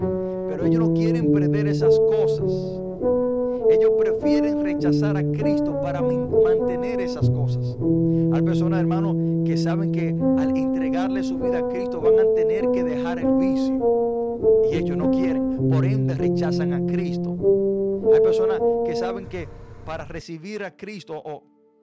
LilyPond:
\new Staff \with { instrumentName = "tuba" } { \time 4/4 \tempo 4 = 100 fis4 e4 d4 a4 | fis4 b4 a4 d'4 | d4 d'8 cis'8 b8 a8 b4 | b,4 e2.~ |
e4 c'2 b4 | a4 b4 c'4 ais4 | a8 f8 c'4 c4 f4~ | f4 g4 a4 ais4 | }